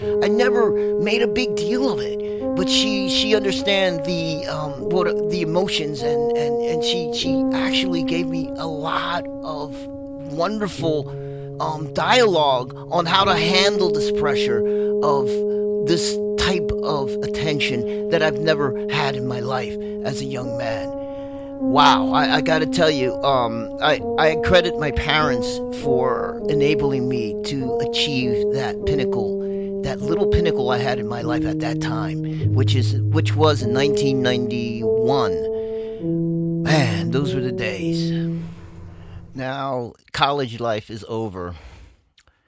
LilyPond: \new Staff \with { instrumentName = "tuba" } { \time 4/4 \tempo 4 = 50 gis2 c'4 cis'4 | gis4 ais4 c'4 cis'4~ | cis'4 cis2 gis4~ | gis1~ |
gis4 cis'4 c'4 cis'4 | ais4 b8 ais8 gis4 ais8 gis8 | g4 gis4 dis4 gis,4 | gis4 a4 e4 fis8 e8 | }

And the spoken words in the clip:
I never made a big deal of it but she she understand the um what the emotions and and and she she actually gave me a lot of wonderful um dialogue on how to handle this pressure of this type of attention that I've never had in my life as a young man. Wow, I, I got to tell you, um, I I credit my parents for enabling me to achieve that pinnacle, that little pinnacle I had in my life at that time, which is which was in 1991. Man, those were the days. Now college life is over